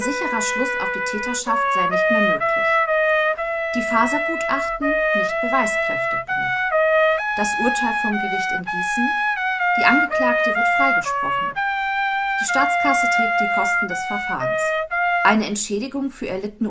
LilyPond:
\new Staff \with { instrumentName = "trumpet" } { \time 4/4 \tempo 4 = 125 b'2. cis''4 | dis''4 e''4 dis''4 e''4~ | e''2 dis''4 e''4~ | e''4 fis''4 dis''4 gis''4~ |
gis''4 fis''4 gis''4. fis''8 | f''4 dis''4 f''4 cis''4 | g''2 f''2~ | f''4 fis''4 dis''4 f''4 | }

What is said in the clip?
sicherer Schluss auf die Täterschaft sei nicht mehr möglich. Die Fasergutachten nicht beweiskräftig genug. Das Urteil vom Gericht in Gießen. Die Angeklagte wird freigesprochen. Die Staatskasse trägt die Kosten des Verfahrens. Eine Entschädigung für erlittene